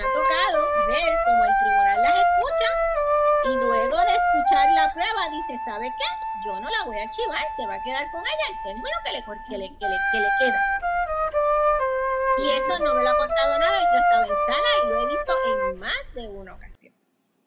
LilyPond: \new Staff \with { instrumentName = "flute" } { \time 4/4 \tempo 4 = 122 c''4 d''4 e''8 f''8 g''4 | f''4 e''4 d''4 c''4 | f''4 g''4 a''2~ | a''1~ |
a''1 | g''2 f''8 dis''8 d''4 | c''2 d''4 e''4 | f''4 d''2 c''4 | }